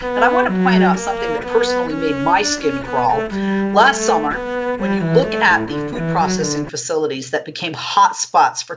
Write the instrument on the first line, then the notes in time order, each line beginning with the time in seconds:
cello
0.01 B3
0.48 F#3
0.95 A#3
1.42 B3
1.90 C#4
2.40 D4
2.61 C#4
2.85 B3
3.11 A3
3.30 G3
3.83 A3
4.33 B3
4.79 G3
5.00 E3
5.23 A3
5.48 A2
5.68 D3
5.97 E3
6.19 F#3
6.41 D3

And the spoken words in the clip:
And I want to point out something that personally made my skin crawl. Last summer, when you look at the food processing facilities that became hot spots for